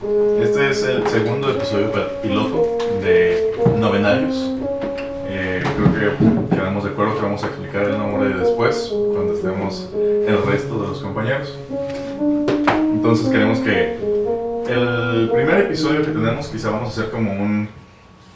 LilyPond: \new Staff \with { instrumentName = "tuba" } { \time 4/4 \tempo 4 = 118 gis2. cis'4~ | cis'8 c'8 ais4 a4 ais4 | c'4 cis'2 cis4~ | cis2.~ cis8 cis'8 |
c'8 ais4 gis4 fis4 gis8~ | gis8 cis2~ cis8 cis'4 | d'4 dis'4 c'4 ais8 gis8 | ais4 b4 ais4 dis4 | }